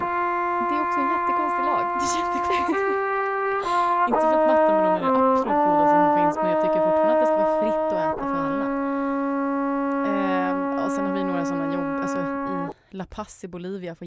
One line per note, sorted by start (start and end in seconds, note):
0.00 2.72 F4
2.72 3.63 G4
3.64 4.09 F4
4.14 5.00 D#4
5.00 5.45 C4
5.47 6.35 D4
6.35 8.17 D#4
8.19 12.72 C#4